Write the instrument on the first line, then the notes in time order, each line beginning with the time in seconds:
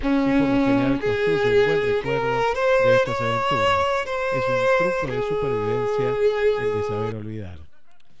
violin
0.02 C#4
1.00 G#4
2.04 A#4
2.54 C5
3.05 C#5
4.05 C5
5.09 G#4